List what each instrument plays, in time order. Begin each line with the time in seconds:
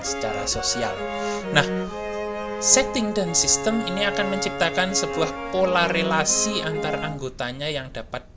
0.00 cello C#4, trombone G#4, violin C#5 F5
0.26 cello C4
0.50 cello A#3, trombone F#4, violin F#5
0.96 cello G#3, trombone G#4, violin F5
1.42 cello F#3, trombone A#4, violin D#5
1.87 cello G#3, trombone G#4, violin C5
3.24 cello C#3, violin C#5 F5
4.88 trombone C#4, cello C#4, violin G#4
5.09 cello C4
5.34 cello A#3, violin A#4
5.58 cello G#3
5.77 cello F#3, violin D#5
6.25 cello G#3, trombone C4, violin G#4
6.73 cello C#3, trombone G#3, violin F5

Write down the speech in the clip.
secara sosial. Nah, setting dan sistem ini akan menciptakan sebuah pola relasi antar anggotanya yang dapat